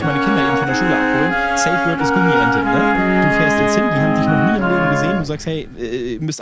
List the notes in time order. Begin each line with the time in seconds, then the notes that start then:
0.00 A#3 C#4 C#5 F#5
0.67 C4 D#4 G#4
1.29 C#4 F5
1.96 A#3 A#4 F#5
2.62 G#3 G#4 F5
2.96 F#3 D#5
3.28 G#3
3.91 G#2 C4
4.25 F#4
4.54 C#3 G#3 F4 C#5